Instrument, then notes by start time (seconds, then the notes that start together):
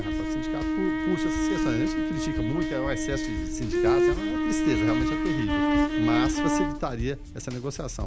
viola
0.00 D#4
3.71 F4
4.16 D#4
5.47 D4
5.89 D#4
6.34 D4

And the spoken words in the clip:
rapaz, o sindicato puxa essas questões. A gente critica muito, é o excesso de sindicatos, é uma tristeza, realmente é terrível. Mas facilitaria essa negociação.